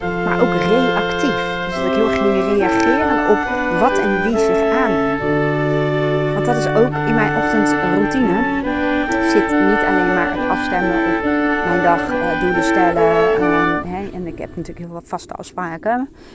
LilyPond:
<<
  \new Staff \with { instrumentName = "clarinet" } { \time 4/4 \tempo 4 = 139 f''1 | e''2 g''4 fis''4~ | fis''4 g''4 e''2 | d''1 |
fis''2~ fis''8 g''8 a''4 | g''2 fis''2 | g''2 fis''2 | g''2 e''4 fis''4 | }
  \new Staff \with { instrumentName = "oboe" } { \time 4/4 c''1~ | c''2 a'2 | b'2 a'2~ | a'2. fis'4 |
a'1 | b'4 a'2. | b'4 a'2. | b'4 a'4 cis''4 d''4 | }
  \new Staff \with { instrumentName = "viola" } { \time 4/4 a'1 | g'2 e'4 d'4~ | d'2 cis'2 | fis'1 |
d'2. cis'4 | d'4 e'4 d'2~ | d'4 e'4 d'2~ | d'4 e'4 a'2 | }
  \new Staff \with { instrumentName = "tuba" } { \time 4/4 f1 | c'2 cis'4 d'4 | b4 g4 a2 | d1~ |
d4 d'2 fis4 | b4 cis'4 d'4~ d'16 cis'8. | b4 cis'4 d'4 cis'4 | b4 cis'4 a4 d'4 | }
>>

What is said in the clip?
maar ook reactief. Dus dat ik heel erg ging reageren op wat en wie zich aandiende. Want dat is ook in mijn ochtendroutine. Zit niet alleen maar het afstemmen op mijn dag, uh, doelen stellen. Hè, en ik heb natuurlijk heel wat vaste afspraken.